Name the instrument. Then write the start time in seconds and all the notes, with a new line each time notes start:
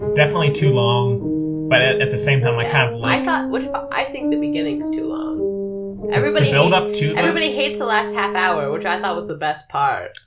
tuba
0.00 G#3
0.60 G3
1.21 D#3
1.78 G#3
2.41 A#3
3.02 C4
3.62 C#4
4.20 D4
4.80 D#4
5.36 G3
6.00 G#3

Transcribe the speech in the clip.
Definitely too long. But at, at the same time, I kind of like I thought, which I think the beginning's too long. Everybody the build hates, up to the. Everybody hates the last half hour, which I thought was the best part.